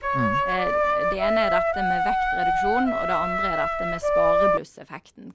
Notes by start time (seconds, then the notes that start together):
0.02 C#5
0.57 D5
1.17 E5
1.72 F#5
2.85 E5
4.02 D5